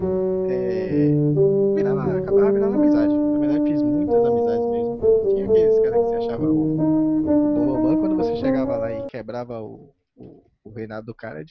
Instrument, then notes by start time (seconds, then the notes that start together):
tuba
0.00 F#3
0.89 D3
1.34 G3
2.04 F#3
2.29 G3
2.73 D4
4.07 A#3
5.01 A3
5.23 G3
5.47 A3
5.91 A#3
6.38 D#3
6.77 D#4
7.26 D4
7.73 D#4
8.18 A#3
8.42 C4
8.63 C#4